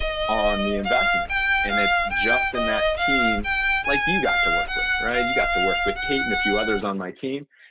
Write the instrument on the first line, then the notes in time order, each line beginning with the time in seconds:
violin
0.00 D#5
0.84 F5
1.29 G5
1.68 F5
2.10 G5
2.54 D#5
2.97 F5
3.44 G5
3.84 G#5
4.24 F5
4.67 F#5
5.13 F5
5.95 F#5